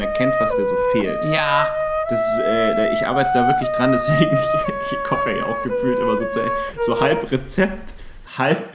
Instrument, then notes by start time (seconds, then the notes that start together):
flute
0.00 D#5
0.50 B4
1.03 D#5
2.04 E5
3.10 F#5
3.61 D#5
4.63 C#5
5.68 B4
6.20 C#5
6.76 A#4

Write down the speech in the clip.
erkennt, was dir so fehlt. Ja. Das, äh, ich arbeite da wirklich dran, deswegen ich, ich koche ja auch gefühlt immer so, so halb Rezept, halb